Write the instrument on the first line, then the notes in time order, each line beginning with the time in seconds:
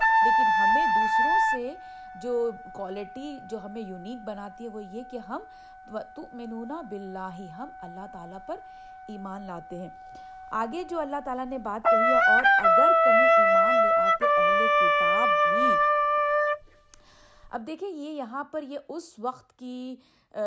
trumpet
0.00 A5
1.60 F#5
11.84 E5
12.21 F#5
12.43 G5
12.63 E5
14.21 D5